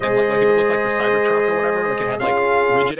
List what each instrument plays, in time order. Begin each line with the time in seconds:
0.00 tuba G#3, trombone G#4, horn C5, trumpet D#5
2.18 tuba C#4, trombone F4, horn G#4, trumpet F5